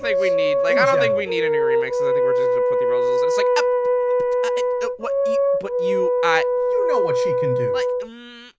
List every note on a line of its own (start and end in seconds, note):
0.00 1.25 C#5
1.26 1.87 A#4
1.87 4.99 B4
4.99 5.62 C#5
5.63 8.09 B4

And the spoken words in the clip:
think we need like I don't think we need any remixes. I think we're just gonna put the originals. And it's like, uh, uh, uh, what? You, but you, I You know what she can do. like. Mm,